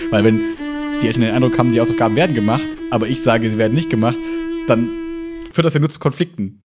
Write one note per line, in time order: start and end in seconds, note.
0.00 0.55 E4
0.58 1.13 D4
1.13 2.19 E4
2.19 2.74 D#4
2.78 5.51 E4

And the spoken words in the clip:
Weil wenn die Eltern den Eindruck haben, die Hausaufgaben werden gemacht, aber ich sage, sie werden nicht gemacht, dann führt das ja nur zu Konflikten.